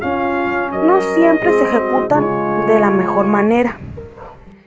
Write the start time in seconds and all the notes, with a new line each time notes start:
0.00 C#4 F4 F5
0.71 F#3 A#4 D#5
1.39 G#3 C4 G#4
1.75 F#4
2.09 C#3 G#3 F4 C#5